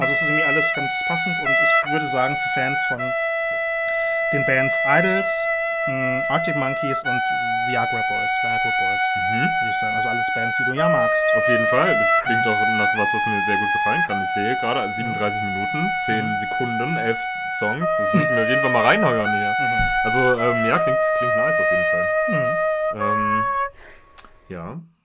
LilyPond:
\new Staff \with { instrumentName = "trumpet" } { \time 4/4 \tempo 4 = 81 e''4 fis''4 e''8 fis''4. | e''1~ | e''4. fis''2~ fis''8~ | fis''2~ fis''8 dis''4. |
e''8 fis''4 gis''4. fis''4~ | fis''1 | dis''2 fis''4. e''8 | dis''2. cis''4 | }